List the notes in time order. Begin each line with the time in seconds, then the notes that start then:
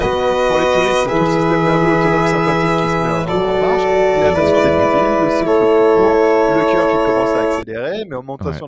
0.00 B3 F#4 B4 D#5
1.07 E3 G#4 E5
3.26 F#3 F#4 A4 D5
4.34 G#3 E4 B4
5.45 A3 A4 C#5